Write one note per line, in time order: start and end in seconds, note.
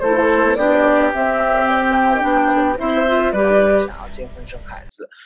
0.00 0.56 A3
0.00 0.57 E4
0.00 0.57 A4
0.00 0.55 C5
0.55 1.12 B3
0.55 1.12 D4
0.55 2.78 G4
0.55 1.10 D5
1.13 2.23 C4
1.13 2.19 C4
1.13 1.66 E5
1.66 2.76 G5
2.19 2.78 B3
2.19 2.74 D4
2.77 3.32 C4
2.77 3.05 E4
2.77 3.32 C5
2.77 3.32 E5
3.07 3.34 F4
3.32 3.87 G3
3.32 3.89 G4
3.32 3.87 B4
3.32 3.87 D5